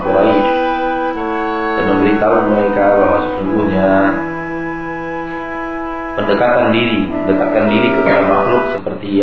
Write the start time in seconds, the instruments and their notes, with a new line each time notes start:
0.00 bassoon B3, clarinet E4, oboe B4, flute G5
1.13 bassoon A3, oboe C#5, flute F#5
2.26 bassoon B3, clarinet D#4, oboe B4
3.41 bassoon E3, clarinet E4, flute G#5
5.37 bassoon E4
7.08 bassoon D4, flute E5
7.65 bassoon C#4, clarinet G4, oboe A#4
8.21 bassoon B3, oboe B4